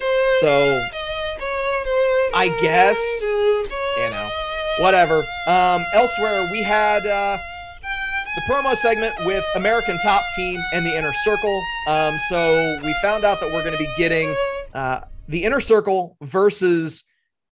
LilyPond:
\new Staff \with { instrumentName = "violin" } { \time 4/4 \tempo 4 = 131 c''4 f''4 dis''4 cis''4 | c''4 ais'2 gis'4 | cis''4 dis''2 f''4~ | f''1~ |
f''4 g''4 gis''2 | dis''4 f''2 fis''4 | gis''4 ais''4 gis''4 fis''4 | f''8 dis''2~ dis''8 cis''4 | }